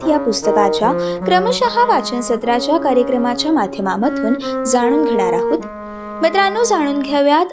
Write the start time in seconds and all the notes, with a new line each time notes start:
0.00 C#3
0.41 D#3
0.81 F3
1.20 F#3
1.59 G#3
2.40 C#3
4.00 C#4
4.40 C4
4.79 A#3
5.59 G#3